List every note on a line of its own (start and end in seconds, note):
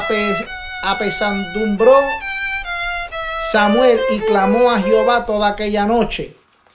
0.00 0.44 E5
0.46 1.77 F#5
1.78 2.20 A5
2.20 2.64 G5
2.64 3.07 F5
3.11 3.54 E5
3.54 3.95 D5
3.95 4.17 C5
4.20 4.39 A4
4.39 4.80 B4
4.80 5.24 C5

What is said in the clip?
apesandumbró Samuel y clamó a Jehová toda aquella noche.